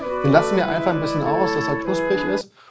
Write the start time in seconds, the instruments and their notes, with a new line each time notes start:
0.00 bassoon B3, clarinet F#4, oboe B4, flute D5
0.31 bassoon A3
0.60 bassoon G#3, clarinet E4, flute E5
0.92 flute D5
1.21 bassoon A3, oboe A4, flute C#5
1.85 bassoon E3, oboe G#4, flute B4
2.09 clarinet D4